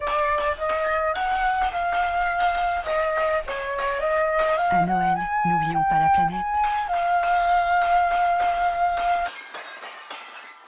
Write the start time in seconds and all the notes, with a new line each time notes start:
0.00 D5
0.57 D#5
1.13 F#5
1.71 F5
2.84 D#5
3.46 C#5
3.99 D#5
4.57 F5
4.86 F#5
5.15 G#5
5.73 G5
6.31 G#5
6.87 F5